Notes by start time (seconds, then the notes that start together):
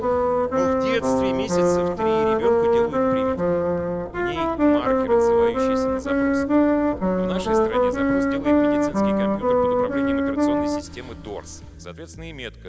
0.00 B3
0.50 C4
0.99 C3
1.47 F3
1.97 A3
2.40 A#3
2.91 C4
3.36 F3
4.13 F4
4.34 E4
4.57 D4
4.83 C4
5.06 A#3
5.52 C4
6.04 C#4
6.47 D4
7.00 F#3
7.44 A3
7.71 B3
7.91 C#4
8.43 D4
8.93 G3
9.39 B3
9.87 C#4
10.35 D4